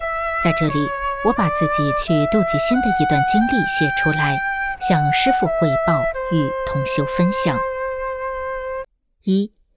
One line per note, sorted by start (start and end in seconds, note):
0.00 0.68 E5
0.68 1.35 C#5
1.35 2.04 D5
2.06 2.73 E5
2.73 3.40 F#5
3.40 4.77 G5
4.79 5.45 F#5
5.45 6.13 E5
6.13 8.85 C5